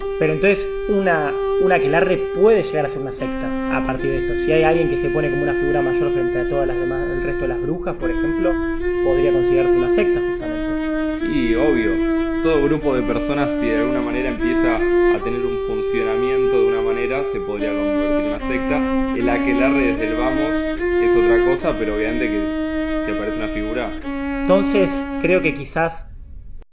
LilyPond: \new Staff \with { instrumentName = "viola" } { \time 4/4 \tempo 4 = 75 g'1 | c'4 f'2.~ | f'2 e'4 f'4~ | f'4 dis'4 e'2 |
d'2 e'8 f'8 g'4~ | g'2 d'4 c'4 | cis'4 dis'4 f'4 dis'4~ | dis'2 cis'2 | }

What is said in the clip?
Pero entonces una, una aquelarre puede llegar a ser una secta a partir de esto. Si hay alguien que se pone como una figura mayor frente a todas las demás, el resto de las brujas, por ejemplo, podría considerarse una secta justamente. Y obvio, todo grupo de personas si de alguna manera empieza a tener un funcionamiento de una manera, se podría convertir en una secta. El aquelarre desde el vamos es otra cosa, pero obviamente que si aparece una figura. Entonces, creo que quizás